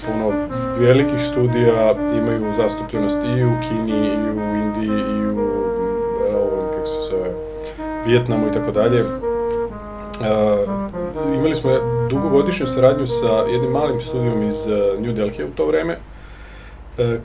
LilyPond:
\new Staff \with { instrumentName = "bassoon" } { \time 4/4 \tempo 4 = 124 dis'8 d'8 c'4 d'4 dis'4 | d'4 dis'4 d'4 dis'4 | d'4 dis'4 c'4 ais4~ | ais4 dis2. |
dis'4 d'4 c'4 ais4 | gis2 g8 f8 dis4 | ais4 g4 c'4 ais4~ | ais4 dis2. | }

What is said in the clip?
puno velikih studija imaju zastupljenost i u Kini i u Indiji i u ovom kako se zove Vijetnamu i tako dalje. Uh, imali smo dugogodišnju saradnju sa jednim malim studijom iz uh, New Delhija u to vreme, uh,